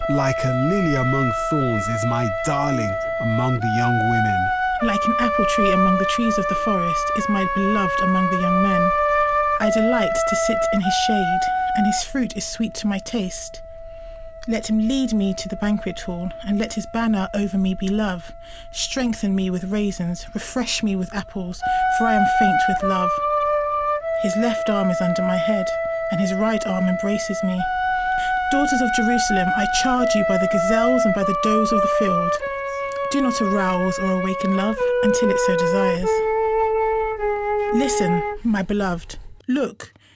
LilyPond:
\new Staff \with { instrumentName = "flute" } { \time 4/4 \tempo 4 = 50 e''2. fis''4 | d''2 cis''4 d''4 | e''4 fis''4 e''2~ | e''1~ |
e''2 fis''4 d''4 | e''2. fis''4~ | fis''4 e''4 d''4 cis''4~ | cis''4 b'4 a'4 gis'4 | }